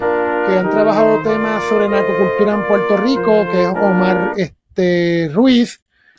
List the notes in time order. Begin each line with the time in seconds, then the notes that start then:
0.00 A#3 D4 F4 A#4
0.60 D#3 D#4 G4
0.94 A4 C5
1.23 A#3 F4 A#4 D5
1.87 A3 C5 D#5
2.50 A#3 A#4 D5
3.14 F3 C5
3.44 A4
3.71 A#3 D4 F4 A#4